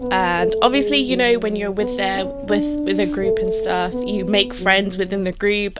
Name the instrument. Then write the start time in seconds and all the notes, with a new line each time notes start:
tuba
0.00 B3
0.37 A3
0.71 G#3
1.08 F#3
1.78 B3
2.15 C#4
2.47 D4
3.21 A3
3.91 B3
4.59 F#3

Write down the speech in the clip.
and obviously, you know, when you're with there with with a group and stuff, you make friends within the group,